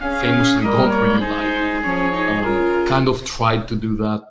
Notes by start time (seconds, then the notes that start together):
0.00 C#4 G#4 F5
0.60 G3 A#3 A#4 D#5
0.89 C#5
1.20 G#3 D#4 G#4 C5
1.83 F3 C#4 C#5
2.12 D#4
2.42 C#3 F4 A#4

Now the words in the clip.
famously don't really like, um, kind of tried to do that.